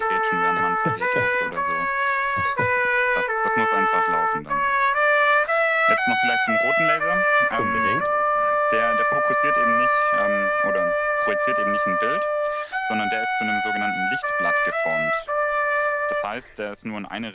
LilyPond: \new Staff \with { instrumentName = "trumpet" } { \time 4/4 \tempo 4 = 118 a'2 b'4 cis''4~ | cis''4 b'4. a'4.~ | a'8. cis''4 d''4 e''4 fis''16~ | fis''8. e''4 d''4 cis''4 d''16~ |
d''1~ | d''1~ | d''4 fis''2. | d''4 e''4 d''2 | }